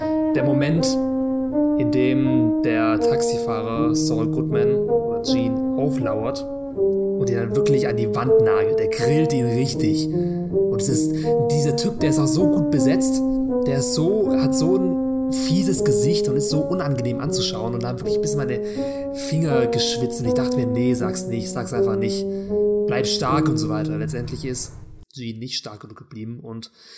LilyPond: \new Staff \with { instrumentName = "tuba" } { \time 4/4 \tempo 4 = 80 dis'8 d'8 c'4 d'4 dis'4 | ais4 dis4 gis8 ais8 c'4 | cis'4 g4 gis4 a4 | ais4 dis8 f8 g8 dis8 ais4 |
dis'8 d'8 c'4 b4 c'4~ | c'4 gis4 cis'4 fis4 | gis4 cis'4 ais4 b4 | fis4 g4 gis4 dis4 | }